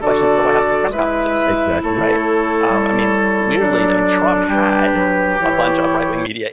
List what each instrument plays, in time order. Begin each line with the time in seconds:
0.00 bassoon D3, clarinet F#4, oboe A4, flute D5
0.88 bassoon G#3, clarinet E4, oboe B4, flute E5
1.83 bassoon A3, oboe A4, flute C#5
2.69 bassoon G3
3.58 bassoon F#3, clarinet D4, flute D5
4.47 bassoon G3, oboe G4, flute B4
4.93 bassoon F#3
5.38 bassoon E3, clarinet E4, flute C#5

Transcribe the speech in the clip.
questions at the White House press conferences? Exactly. Right. Um, I mean, weirdly, I mean, Trump had a bunch of right wing media